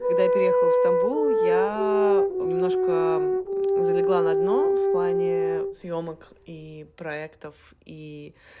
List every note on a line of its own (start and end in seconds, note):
0.00 1.12 B4
1.12 1.70 A4
1.75 2.29 G4
2.29 3.45 F#4
3.45 5.76 G4